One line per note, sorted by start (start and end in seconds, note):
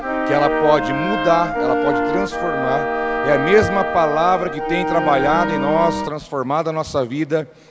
0.00 0.39 C4
0.00 1.53 D#4
0.00 0.75 G4
0.00 0.75 D#5
0.41 0.77 A#3
0.75 1.53 G#3
0.75 1.51 C5
0.75 2.27 F5
1.53 2.28 A#3
1.53 2.28 D4
1.53 1.91 A#4
1.91 2.29 F4
2.28 4.94 D#3
2.28 4.56 A#3
2.28 4.58 G4
2.28 4.55 D#5
4.55 6.08 D#4
4.55 6.08 A#4
4.55 5.31 G5
4.94 5.31 F3
5.31 6.07 G3
5.31 6.08 A#5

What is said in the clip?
que ela pode mudar, ela pode transformar. É a mesma palavra que tem trabalhado em nós, transformado a nossa vida,